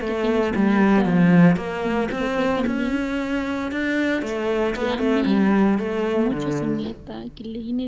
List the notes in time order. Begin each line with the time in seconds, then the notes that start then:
0.00 A3
0.55 G3
1.05 F3
1.56 A#3
2.11 C4
2.66 C#4
3.71 D4
4.22 A3
4.75 B3
4.98 A3
5.25 G3
5.78 A3
6.30 D3